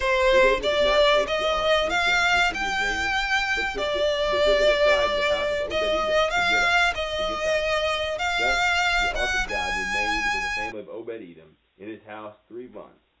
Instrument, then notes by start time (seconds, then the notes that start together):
violin
0.00 C5
0.62 D5
1.27 D#5
1.89 F5
2.53 G5
3.77 D5
5.70 D#5
6.30 F5
6.94 D#5
8.18 F5
9.15 F#5
9.49 G#5